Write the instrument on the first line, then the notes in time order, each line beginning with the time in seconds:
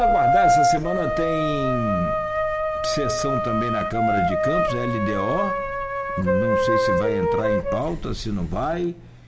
flute
0.00 F5
0.82 D#5
3.92 F5
4.29 D#5
4.68 C#5
6.25 C5
7.02 A#4
7.42 C5
7.62 C#5